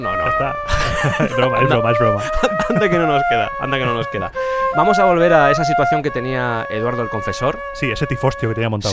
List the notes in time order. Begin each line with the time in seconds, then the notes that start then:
0.01 D#5
0.43 D5
1.30 C5
1.75 D5
2.16 D#5
3.01 F5
3.44 C#5
4.34 C5
4.72 F5
5.17 D#5
5.57 F5
6.06 C#5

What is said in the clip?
No, no, no. está. es broma, es broma, es broma. anda que no nos queda, anda que no nos queda. Vamos a volver a esa situación que tenía Eduardo el Confesor. Sí, ese tifostio que tenía montado.